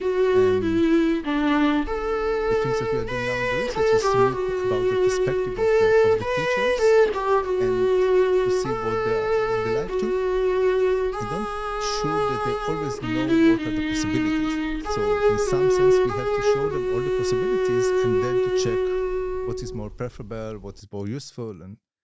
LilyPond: \new Staff \with { instrumentName = "viola" } { \time 4/4 \tempo 4 = 97 fis'4 e'4 d'4 a'4~ | a'4 b'4 a'8 g'8 fis'4~ | fis'4 a'4 b'4 a'8 g'8 | fis'2 a'2 |
fis'2 gis'2~ | gis'4 dis'8 e'8 dis'2 | gis'4 fis'4 gis'4 fis'4~ | fis'1 | }